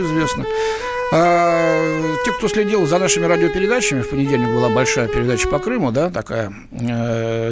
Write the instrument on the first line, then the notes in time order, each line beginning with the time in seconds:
violin
0.00 B4
0.41 A4
0.79 B4
1.23 C5
2.00 B4
2.43 G#4
4.24 A4
5.06 G#4
5.26 F#4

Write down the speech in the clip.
известно. А, те, кто следил за нашими радиопередачами, в понедельник была большая передача по Крыму, да, такая. Э,